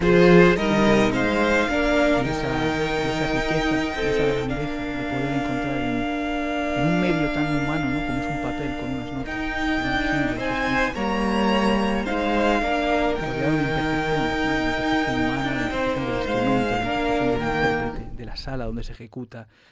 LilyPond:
<<
  \new Staff \with { instrumentName = "violin" } { \time 4/4 \tempo 4 = 107 c''4 dis''4 f''2 | g''1 | f''1~ | f''1~ |
f''8 g''2 gis''4 ais''8~ | ais''4. f''2 g''8~ | g''1~ | g''4 f''2 g''4 | }
  \new Staff \with { instrumentName = "violin" } { \time 4/4 gis'4 ais'4 c''4 ais'4~ | ais'2. a'4 | ais'1~ | ais'1~ |
ais'2~ ais'8 c''4 cis''8~ | cis''4. c''4 ais'4.~ | ais'1 | c''2 ais'2 | }
  \new Staff \with { instrumentName = "viola" } { \time 4/4 f'4 dis'2 d'4 | dis'1 | d'1~ | d'1~ |
d'8 dis'2. ais8~ | ais4. dis'4 d'4 dis'8~ | dis'1~ | dis'2 d'4 ais4 | }
  \new Staff \with { instrumentName = "cello" } { \time 4/4 f4 g4 gis4 ais4 | dis2 dis'4 c'4 | ais1~ | ais1~ |
ais8 dis'4 d'4 c'4 g8~ | g4. gis4 ais4 dis8~ | dis4. dis'2 d'8 | c'8 ais8 gis4 ais4 dis4 | }
>>